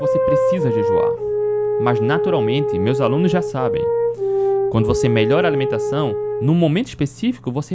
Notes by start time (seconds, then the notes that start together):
0.00 C5
0.58 A#4
1.17 G#4
3.58 A#4
4.17 G4
4.75 G#4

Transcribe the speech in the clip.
você precisa jejuar, mas naturalmente, meus alunos já sabem. Quando você melhora a alimentação, num momento específico, você